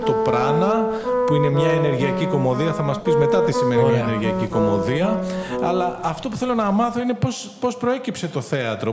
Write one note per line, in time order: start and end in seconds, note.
0.00 0.99 A3
1.02 1.51 B3
1.51 1.98 E3
1.98 2.48 F#3
2.51 3.00 G#3
3.04 3.51 A#3
3.51 3.72 B3
3.72 3.97 A#3
3.99 4.22 G#3
4.22 4.47 F#3
4.50 5.00 E3
5.00 5.45 F#3
5.45 5.95 B2